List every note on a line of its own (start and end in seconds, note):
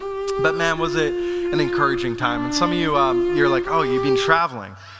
0.00 0.73 G4
0.75 2.19 F4
2.19 2.92 D4
2.93 3.64 F4
3.64 4.37 G4